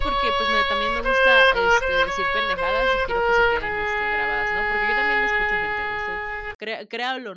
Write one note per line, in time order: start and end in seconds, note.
0.00 1.03 C#5
1.03 1.55 C5
1.55 1.80 A#4
1.80 2.06 C5
2.06 2.56 C#5
2.56 3.08 C5
3.08 3.60 A#4
3.61 6.55 G#4